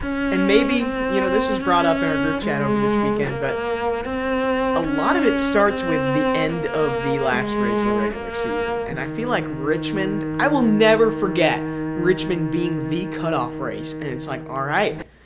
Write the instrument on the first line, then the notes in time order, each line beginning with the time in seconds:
cello
0.02 C#4
0.79 C4
1.60 C#4
2.42 G#3
3.29 A#3
4.04 C4
4.84 C#4
5.68 C4
6.49 A#3
7.30 G#3
8.11 A#3
8.91 D#3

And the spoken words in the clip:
And maybe, you know, this was brought up in our group chat over this weekend, but a lot of it starts with the end of the last race of the regular season. And I feel like Richmond, I will never forget Richmond being the cutoff race. And it's like, all right,